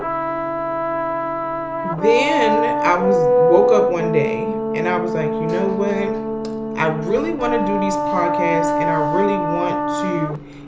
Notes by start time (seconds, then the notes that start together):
0.00 E4
1.98 D4
2.97 B3
3.94 A3
7.38 D4